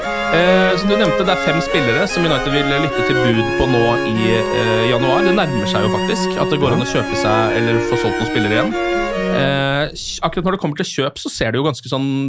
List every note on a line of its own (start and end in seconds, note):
0.00 0.44 G#3
0.00 0.44 G#4
0.00 0.83 C#5
0.00 0.43 F5
0.43 0.81 F#3
0.43 0.84 A#4
0.43 1.24 D#5
0.81 1.22 G#3
0.81 1.66 G#4
0.81 1.24 C5
1.24 1.69 C#4
1.24 2.06 C#5
1.24 1.66 F5
1.68 1.89 C4
1.68 2.08 A#4
1.68 2.09 F#5
1.89 2.09 A#3
2.08 2.50 C4
2.08 2.90 G#4
2.08 2.72 D#5
2.08 2.27 G#5
2.27 2.48 F#5
2.49 2.92 C#4
2.49 2.91 F5
2.72 3.14 C#5
2.90 3.32 D#4
2.90 3.31 F#4
2.90 3.32 F#5
3.14 3.34 C5
3.32 4.14 C#3
3.32 4.16 F4
3.32 6.84 C#5
3.32 4.15 G#5
4.14 4.34 F#3
4.14 4.98 F#4
4.14 4.98 A#5
4.34 4.55 G#3
4.61 4.97 A#3
4.97 5.36 C#4
4.97 5.39 F4
4.97 5.39 G#5
5.36 6.61 F#3
5.36 7.06 F#4
5.36 6.62 A#5
6.62 7.47 C#4
6.62 7.87 G#5
6.84 7.05 D#5
7.06 8.26 F4
7.06 7.27 C#5
7.27 7.45 B4
7.45 7.86 D4
7.45 8.49 A#4
7.86 8.69 D#4
7.86 8.70 F#5
8.26 8.68 D#4
8.49 8.70 C5
8.70 8.91 A#3
8.70 9.09 F4
8.70 9.55 C#5
8.70 9.11 F5
8.94 9.14 G#3
9.09 9.56 F#3
9.09 9.50 A#4
9.09 9.53 D#5